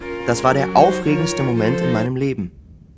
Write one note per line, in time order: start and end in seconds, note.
0.00 0.25 A#3
0.00 0.77 C#4
0.00 0.50 F4
0.00 0.78 A#4
0.26 0.51 G#3
0.51 1.02 F#3
0.51 1.04 F#4
0.78 1.03 D#4
0.78 1.02 C5
1.02 1.28 F3
1.02 1.80 F4
1.02 1.55 A#4
1.02 1.54 C#5
1.28 1.52 D#3
1.52 2.04 F3
1.52 2.06 A4
1.52 2.06 C5
1.80 2.06 D#4